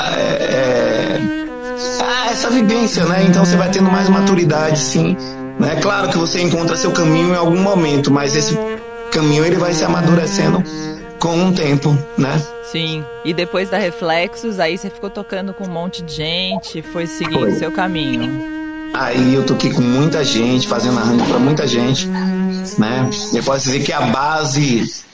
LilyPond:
\new Staff \with { instrumentName = "cello" } { \time 4/4 \tempo 4 = 82 c'8 d'8 dis'4 b4 c'4 | f4 g4 c2~ | c4 c'4 ais4 a4 | ais4 dis8 f8 g8 dis8 ais4~ |
ais1~ | ais2. dis'4~ | dis'2 c'4 cis'4 | gis4 ais8 gis8 fis4 gis4 | }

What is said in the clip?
é, é, ah, essa vivência, né? Então você vai tendo mais maturidade, sim. Né? Claro que você encontra seu caminho em algum momento, mas esse caminho ele vai se amadurecendo com um tempo, né? Sim. E depois da Reflexos, aí você ficou tocando com um monte de gente, foi seguindo o seu caminho. Aí eu toquei com muita gente, fazendo arranjo para muita gente, né? Eu posso dizer que a base,